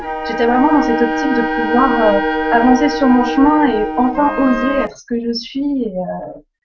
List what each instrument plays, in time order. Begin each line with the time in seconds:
0.00 bassoon D#4, clarinet D#4, oboe A#4, flute G5
1.55 bassoon D#3
4.13 bassoon G#3, oboe C5, flute D#5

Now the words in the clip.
J'étais vraiment dans cette optique de pouvoir euh, avancer sur mon chemin et enfin oser être ce que je suis et, euh,